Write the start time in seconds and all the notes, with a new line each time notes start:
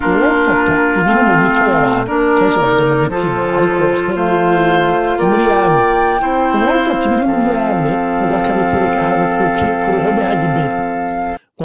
0.00 A#3 D4 F4 A#4
1.03 A3 C4 F5
2.06 A#3 D4 A#4 D5
2.59 D#4
3.08 F3 F4 A4 C5
4.15 A3 C5 F5
5.17 A#3 D5 G5
6.19 C4 E4 C5
6.72 F5
7.25 F3 C4 A4